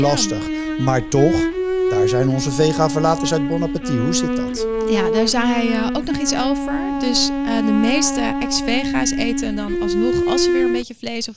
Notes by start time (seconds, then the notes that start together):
0.00 D#4
1.15 E4
1.52 F#4
2.31 C#4
3.82 B3
4.56 A3
5.33 B3
6.07 C#4
9.67 F4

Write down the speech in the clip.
lastig. Maar toch, daar zijn onze vega-verlaters uit Bon Appetit. Hoe zit dat? Ja, daar zei hij eh, ook nog iets over. Dus eh, de meeste ex-vega's eten dan alsnog, als ze weer een beetje vlees of